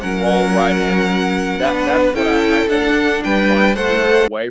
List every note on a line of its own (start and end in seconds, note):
0.00 1.59 F#3
0.00 1.60 C#4
0.00 1.62 A#4
0.00 2.14 F#5
1.59 2.13 B3
1.59 2.13 D4
1.59 2.15 B4
2.13 2.67 C#4
2.13 2.69 E4
2.13 3.23 A4
2.13 2.68 G5
2.67 3.21 D4
2.67 3.75 D4
2.67 3.23 F#5
3.23 3.76 G3
3.23 3.75 B4
3.23 3.75 G5
3.75 4.28 A3
3.75 4.28 A4
3.75 4.28 C5
3.75 4.28 F#5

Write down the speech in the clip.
of roll right in. That that's what I, I, I want to steer away